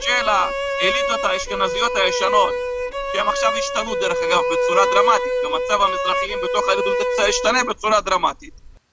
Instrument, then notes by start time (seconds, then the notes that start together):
violin
0.00 C#5
1.46 B4
2.91 C#5
3.87 B4
5.79 C#5
6.29 B4